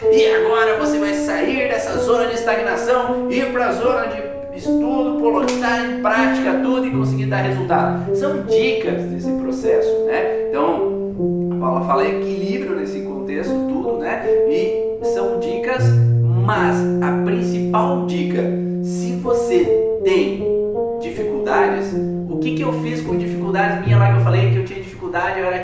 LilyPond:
\new Staff \with { instrumentName = "tuba" } { \time 4/4 \tempo 4 = 78 a4 d'4 cis'8 b8 ais4 | b4 cis'4 d'4 b4 | c'4 c4 f8 g8 a8 f8 | c'8 a4. g8 f4 g8~ |
g4. c'8 ais8 a4 ais8~ | ais8 ais,4 f2~ f8~ | f4 ais8 a8 g8 gis8 ais8 gis8 | g8 f8 dis4 f4 ais,4 | }